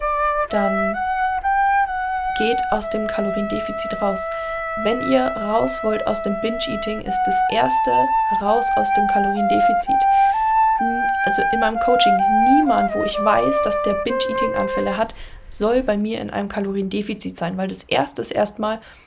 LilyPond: \new Staff \with { instrumentName = "flute" } { \time 4/4 \tempo 4 = 128 d''4 e''4 fis''4 g''4 | fis''2 e''2~ | e''1~ | e''2. fis''4 |
a''2 g''2 | f''4 g''4 a''4 g''4~ | g''4 f''4 g''4 f''8 dis''8 | d''2 c''2 | }